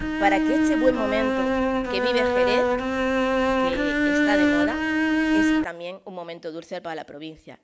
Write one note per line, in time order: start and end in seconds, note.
0.00 0.94 D#4
0.94 1.85 C4
1.85 2.79 B3
2.79 3.72 C4
3.75 4.68 D4
4.68 5.62 D#4